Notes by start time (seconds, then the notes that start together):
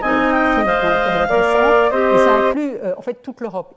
0.00 C4 D#4 D#5 G#5
0.31 G5
0.64 G#3 C5 F5
1.29 A#3 A#4 D5
1.89 C4 G4 C5 D#5